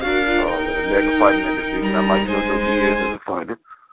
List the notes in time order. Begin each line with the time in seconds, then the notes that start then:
0.00 D4 F#4 A#4 F5
0.26 F4
0.46 D#4 G5
1.81 G3 A#5
2.24 G#3 C5 G#5